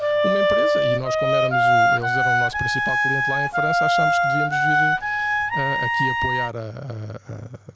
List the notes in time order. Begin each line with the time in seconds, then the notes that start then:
0.00 D5
1.03 D#5
1.50 F5
2.01 F#5
2.52 G#5
3.52 F5
4.49 F#5
5.00 G#5
5.50 A#5